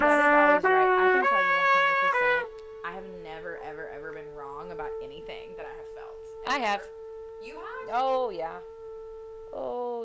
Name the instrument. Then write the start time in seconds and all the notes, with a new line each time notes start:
trumpet
0.00 D4
0.63 F#4
1.21 C#5
2.13 B4
2.42 A4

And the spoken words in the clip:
gut is always right. I can tell you 100%. I have never, ever, ever been wrong about anything that I have felt. I have. You have? Oh yeah. Oh